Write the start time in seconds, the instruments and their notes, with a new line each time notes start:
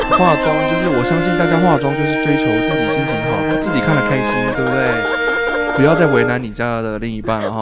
0.00 cello C4, horn D#4, viola C5, oboe A5
0.44 oboe G5
0.90 cello D4, horn F4, oboe F5
1.37 viola A#4
1.79 cello D#4, horn D#4, oboe G5
2.72 cello D#3
3.62 cello G#3, viola C5, oboe F5
4.12 oboe G#5
4.54 cello A#3, viola A#4, oboe F5
5.46 horn D4
5.90 viola G#4